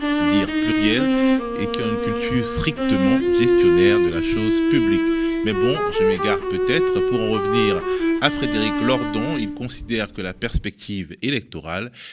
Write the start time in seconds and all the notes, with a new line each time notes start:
0.00 D4
0.47 D#4
0.96 C4
1.38 A#3
2.76 C4
3.20 F4
4.12 E4
5.51 F#4
5.74 G#4
5.93 A4
6.17 G4
6.42 F#4
7.33 G4
7.81 F#4
7.99 E4
8.23 D4